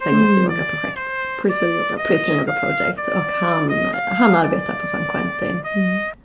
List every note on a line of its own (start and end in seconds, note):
0.00 0.48 C5
0.48 0.95 D5
0.95 1.45 C5
1.48 1.96 D5
1.96 2.45 D#5
2.46 2.96 F5
2.96 3.68 D5
3.68 3.93 D#5
3.93 4.42 F5
4.43 5.63 D5
5.63 6.12 D#5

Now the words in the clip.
fängelseyogaprojekt. Prison yoga. Prison Yoga Project. Och han, han arbetar på San Quentin. Mm.